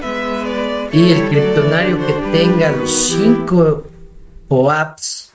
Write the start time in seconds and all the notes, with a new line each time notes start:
0.00 G#3 B3 B4 E5
0.45 D5
0.89 A3 E4 A4 C#5
1.13 G3
1.31 F#3 A3 D5
1.57 E3
1.78 D3 D4 G4
1.98 F#4 C5
2.19 G3 G4 B4
2.64 D#3 B3 F#4
3.07 E3 E4 G4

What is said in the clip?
Y el criptonario que tenga los 5 POAPs